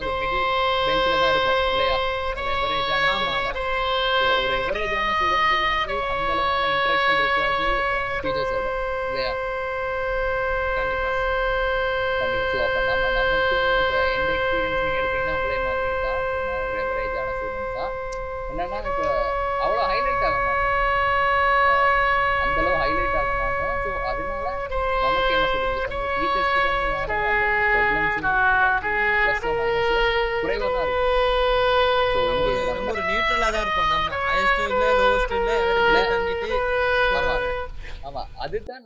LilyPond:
\new Staff \with { instrumentName = "oboe" } { \time 4/4 \tempo 4 = 51 c''2 cis''4 c''4 | dis''4 cis''2 c''4~ | c''1~ | c''1 |
cis''1~ | cis''4 c''4 cis''4 gis'4 | fis'8 gis'8 ais'4 b'2 | e''8 dis''8 cis''8 b'8 ais'4 b'4 | }